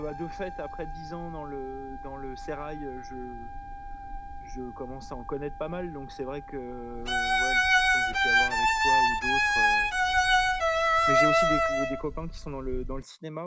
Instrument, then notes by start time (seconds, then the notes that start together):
violin
0.00 G5
7.07 F#5
8.14 G5
8.50 A5
9.21 G#5
9.91 F#5
10.59 E5